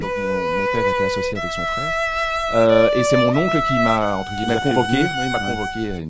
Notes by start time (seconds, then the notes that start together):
0.01 B4
1.35 E5
2.68 D5
3.33 E5
4.01 F#5